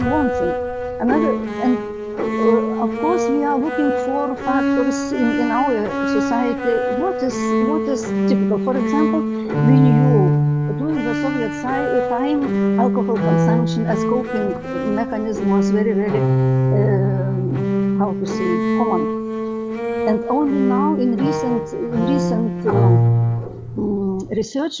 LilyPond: \new Staff \with { instrumentName = "double bass" } { \time 4/4 \tempo 4 = 82 b4. a8 gis4 a4 | ais4 b4 cis'4 d'4 | cis'4 b4 a4 g4 | a4 d2 d'4 |
b4 g4 e4 a8 b8 | c'4 g4 c2 | g4 a2 ais4 | g4 dis4 f4 ais,4 | }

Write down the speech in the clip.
one thing. Another, and uh, of course, we are looking for factors in, in our society. What is what is typical? For example, we knew during the Soviet time alcohol consumption as coping mechanism was very, very, uh, how to say, common. And only now in recent, in recent um, um, research,